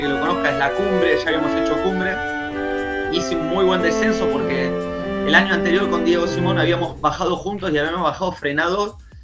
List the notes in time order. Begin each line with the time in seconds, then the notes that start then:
0.00 A#3 C#4 C#5 F#5
0.33 E5
0.63 B3 F#4 B4 D5
1.23 C#4 E4 A4 E5
1.87 D4 F#5
2.50 B3 G4 G5
3.11 C4 E5
3.77 A3 A4
4.40 F3 D5
5.02 G3 G4
5.61 B3
6.11 C5
6.26 C3 E4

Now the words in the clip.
que lo conozca es la cumbre, ya habíamos hecho cumbre, hice un muy buen descenso porque el año anterior con Diego Simón habíamos bajado juntos y habíamos bajado frenados,